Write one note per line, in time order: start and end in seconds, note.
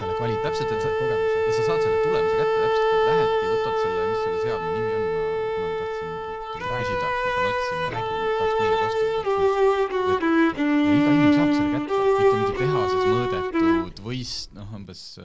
0.00 6.59 A4
6.59 7.91 B4
7.93 9.24 A4
9.24 9.90 G4
9.90 10.20 F#4
10.20 10.53 E4
10.56 11.87 D4
11.87 12.53 G4
12.56 13.52 F#4
13.52 13.85 E4